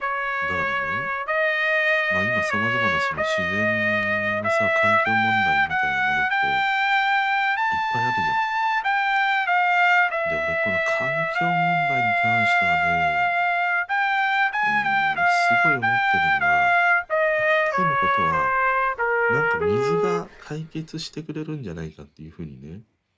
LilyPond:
\new Staff \with { instrumentName = "trumpet" } { \time 4/4 \tempo 4 = 95 cis''2 dis''2 | cis''4 dis''2 e''4 | g''4 fis''4 g''2 | a''2 g''4 f''4 |
e''2 f''2~ | f''2 g''4 gis''8 g''8 | f''4 g''4 f''4 dis''4 | cis''4 c''4 ais'4 gis'4 | }